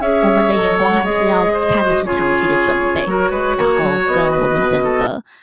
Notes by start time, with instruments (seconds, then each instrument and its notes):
0.00 bassoon C#4, clarinet G#4, oboe C#5, flute E5
0.51 bassoon F#3, clarinet A4, flute D#5
0.79 flute F#5
1.03 bassoon G#3, clarinet G#4, flute D#5
1.53 oboe C5
1.81 clarinet F#4
2.03 bassoon C#3, clarinet F4, oboe G#4, flute C#5
3.05 bassoon F#3, clarinet F#4, oboe A#4
3.30 bassoon G#3, oboe B4
3.57 bassoon A#3, oboe C#5
3.82 bassoon F#3
4.06 bassoon B3, flute D#5
4.31 oboe B4
4.59 bassoon B2
4.83 oboe A4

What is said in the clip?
我们的眼光还是要看的是长期的准备，然后跟我们整个